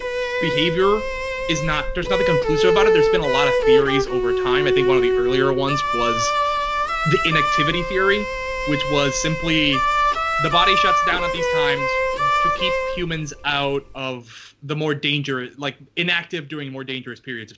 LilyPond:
\new Staff \with { instrumentName = "viola" } { \time 4/4 \tempo 4 = 148 b'2 c''2~ | c''4 b'4 a'2 | b'4 a'8 g'8 fis'2~ | fis'2 d''2~ |
d''4 e''4 d''4 c''4~ | c''1 | d''4 e''4 d''4. c''8 | b'4 c''4 d''4 c''4 | }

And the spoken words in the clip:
behavior is not there's nothing conclusive about it. There's been a lot of theories over time. I think one of the earlier ones was the inactivity theory, which was simply the body shuts down at these times to keep humans out of the more dangerous, like inactive during more dangerous periods of